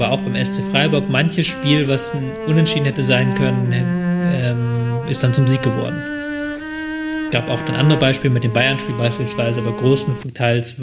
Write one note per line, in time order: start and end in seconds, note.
0.00 1.45 G3
1.47 1.83 C4
1.85 2.21 A#3
2.21 2.91 A3
2.91 3.65 G3
3.67 4.40 F3
4.40 5.13 A#3
5.13 5.86 C4
5.86 6.59 D4
6.59 7.32 D#4
7.34 8.02 D#3
8.02 10.22 G#3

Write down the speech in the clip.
war auch beim SC Freiburg manches Spiel, was ein Unentschieden hätte sein können, ähm, ist dann zum Sieg geworden gab auch dann andere Beispiele mit dem Bayern-Spiel beispielsweise, aber größtenteils